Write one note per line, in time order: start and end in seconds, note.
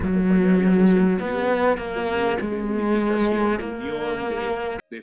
0.02 1.19 F#3
1.19 1.77 B3
1.77 2.37 A#3
2.40 3.59 G#3
3.59 4.79 A#3